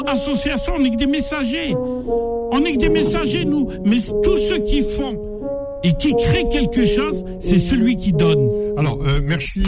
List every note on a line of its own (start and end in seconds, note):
0.00 1.69 C#4
1.69 2.03 B3
2.07 2.74 A#3
2.74 3.39 G#3
3.39 4.07 F#3
4.07 5.41 G#3
5.41 6.08 C#4
6.10 6.76 A#3
6.76 7.08 G#3
7.08 7.42 F#3
7.45 7.77 F3
7.77 8.11 F#3
8.13 8.79 G#3
8.79 9.46 C#3